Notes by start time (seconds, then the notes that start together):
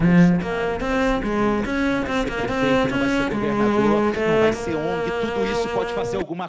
0.00 F3
0.41 A#3
0.80 C4
1.23 G#3
1.65 C#4
2.06 C4
2.28 A#3
2.48 C4
2.89 C#4
3.31 G#3
4.14 A3
4.53 A#3